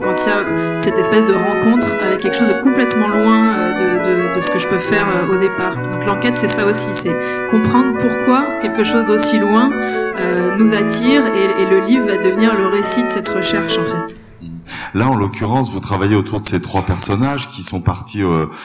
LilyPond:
<<
  \new Staff \with { instrumentName = "trumpet" } { \time 4/4 \tempo 4 = 136 b'2 cis''4 dis''4 | e''4 fis''4 d''4 e''4 | fis''4 e''4 d''4 cis''4~ | cis''4 b'2. |
d''4 cis''4 d''4 e''8 fis''16 g''16 | fis''8 d''8 a''4 fis''4 e''8 d''8 | cis''8 d''8 cis''2 b'4 | cis''4 dis''4 e''4 cis''4 | }
  \new Staff \with { instrumentName = "trumpet" } { \time 4/4 fis'4 gis'4 a'2 | b'4 cis''4 b'4. a'8~ | a'8 d''8 b'8 cis''4 b'4. | ais'4 fis'2. |
b'4. ais'8 b'4 a'4~ | a'2 d''8 cis''8 b'8 a'8 | gis'4 a'2 b'4 | a'2 b'4. a'8 | }
  \new Staff \with { instrumentName = "horn" } { \time 4/4 dis'4 e'2 fis'4 | e'8 dis'8 cis'4 fis'4 e'4 | d'4. cis'8 d'8 fis'8 g'8 cis'8 | fis'8 e'8 d'2. |
fis'2. e'4 | d'4. e'8 fis'4 b4 | e'1~ | e'4 fis'4 e'2 | }
  \new Staff \with { instrumentName = "tuba" } { \time 4/4 b4 e4 a4 gis8 fis8 | gis4 ais4 b4 cis'4 | d'8 b8 gis8 ais8 b4 e4 | fis4 b,2. |
b4 fis4 b4 cis'4 | d'4. cis'8 b8 a8 gis8 fis8 | e4 a2 gis4 | a8 gis8 fis4 gis8 e8 a4 | }
>>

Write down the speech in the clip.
quand il y a cette espèce de rencontre avec quelque chose de complètement loin euh, de, de, de ce que je peux faire euh, au départ. Donc l'enquête, c'est ça aussi, c'est comprendre pourquoi quelque chose d'aussi loin euh, nous attire et, et le livre va devenir le récit de cette recherche en fait. Là, en l'occurrence, vous travaillez autour de ces trois personnages qui sont partis euh,